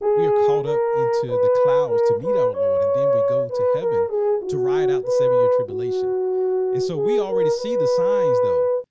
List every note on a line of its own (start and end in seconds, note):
0.01 0.64 G#4
0.64 1.27 A#4
1.28 1.88 B4
1.88 2.19 A#4
2.23 2.53 B4
2.53 3.48 C#5
3.49 3.81 B4
3.81 4.09 A#4
4.09 4.40 G#4
4.41 5.03 F#4
5.03 5.66 B4
5.68 6.93 F#4
6.93 7.25 G#4
7.28 7.58 A#4
7.58 8.84 B4